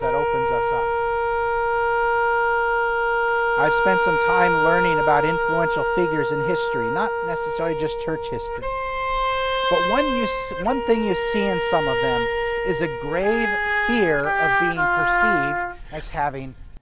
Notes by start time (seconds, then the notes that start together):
0.00 A#4
8.61 C5
10.66 A#4
13.21 G#4
14.24 G4
14.75 F4